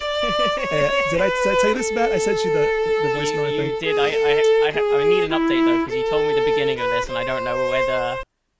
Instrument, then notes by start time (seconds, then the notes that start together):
violin
0.00 D5
0.58 C#5
1.16 B4
1.77 A4
3.83 G#4
4.12 A4
4.73 G#4
5.29 E4
5.89 A4
6.76 B4
7.07 C5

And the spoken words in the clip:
Uh, did I did I tell you this, Matt? I sent you the the voicemail. you, I you think. did. I, I, I, I need an update though because you told me the beginning of this, and I don't know whether